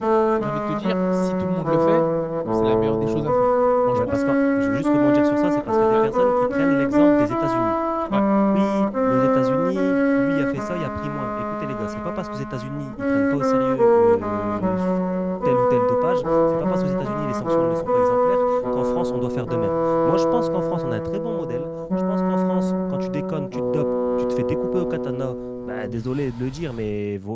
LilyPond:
\new Staff \with { instrumentName = "bassoon" } { \time 4/4 \tempo 4 = 74 a8 gis8 fis4 e4 a,4 | b4 cis'4 d'4 a8 b8 | cis'8 d'8 e'4 g4 c'4 | cis'4 gis2. |
cis'8 c'8 ais8 gis8 fis4 b4 | e8 fis8 gis8 e8 b4 b,4 | e2. fis4~ | fis4 b,2. | }